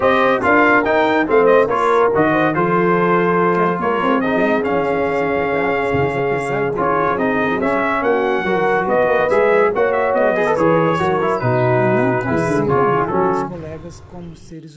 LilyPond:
<<
  \new Staff \with { instrumentName = "trumpet" } { \time 4/4 \tempo 4 = 142 dis''4 f''4 g''4 f''8 dis''8 | cis''4 dis''4 c''2~ | c''4 cis''4 dis''4 f''4~ | f''1 |
cis''4 dis''4 e''4 fis''4~ | fis''4 dis''4 e''4 fis''8 e''8 | dis''4 cis''2 b'4~ | b'2 cis''4 a'4 | }
  \new Staff \with { instrumentName = "horn" } { \time 4/4 c''4 ais'2 c''4 | ais'4. c''8 a'2~ | a'4 ais'4 gis'2~ | gis'1~ |
gis'2. fis'4 | ais'4 b'2 cis''4~ | cis''8 b'4. ais'4 fis'4~ | fis'4 gis'2 fis'4 | }
  \new Staff \with { instrumentName = "trombone" } { \time 4/4 g'4 f'4 dis'4 c'4 | f'4 fis'4 f'2~ | f'2 dis'4 cis'4~ | cis'1 |
f'4 dis'4 cis'2 | fis'2 gis'4 fis'4~ | fis'8 gis'16 a'16 gis'4 fis'8 e'8 dis'4~ | dis'4 e'4 f'4 cis'4 | }
  \new Staff \with { instrumentName = "tuba" } { \time 4/4 c'4 d'4 dis'4 a4 | ais4 dis4 f2~ | f4 ais8 c'4. cis'4~ | cis'2 cis2 |
cis'4 c'4 cis'4 ais4 | fis4 b8 ais8 gis4 ais4 | b4 e4 fis4 b,4~ | b,4 e8 d8 cis4 fis4 | }
>>